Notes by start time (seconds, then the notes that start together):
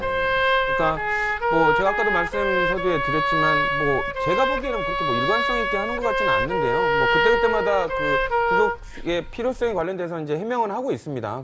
0.00 C5
0.95 G#4
1.40 A#4
1.84 G#4
2.32 C5
2.76 C#5
4.14 C5
4.62 C#5
6.01 C5
6.48 A#4
7.88 C5
8.30 A#4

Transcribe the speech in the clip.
그러니까 뭐 제가 아까도 말씀 서두에 드렸지만 뭐 제가 보기에는 그렇게 뭐 일관성 있게 하는 것 같지는 않는데요. 뭐 그때 그때마다 그 구속의 필요성에 관련돼서 이제 해명은 하고 있습니다.